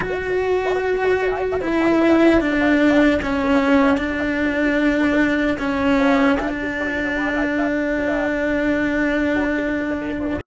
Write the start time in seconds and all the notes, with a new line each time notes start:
0.00 F#4
1.61 E4
2.40 D4
3.22 C#4
3.97 D4
5.58 C#4
6.39 D4